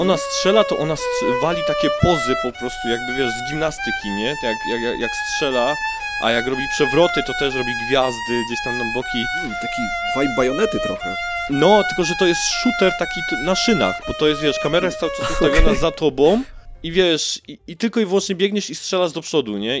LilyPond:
\new Staff \with { instrumentName = "violin" } { \time 4/4 \tempo 4 = 120 cis''2 b'4 d''4 | e''4 fis''2~ fis''8 g''8 | a''2 gis''4 a''4 | gis''8 fis''8 gis''4 f''8 fis''8 gis''4 |
ais''4 gis''4 fis''4 f''4~ | f''4 dis''4 f''4 fis''4 | gis''4 f''4 fis''4 f''4 | dis''2 cis''2 | }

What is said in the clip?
ona strzela, to ona wali takie pozy po prostu, jakby wiesz, z gimnastyki, nie? Jak, jak, jak- strzela, a jak robi przewroty, to też robi gwiazdy gdzieś tam na boki. Hmm, taki vibe bajonety trochę. No, tylko że to jest shooter taki na szynach, bo to jest, wiesz, kamera jest cały czas ustawiona Okej. za tobą i wiesz, i, i tylko i wyłącznie biegniesz i strzelasz do przodu, nie?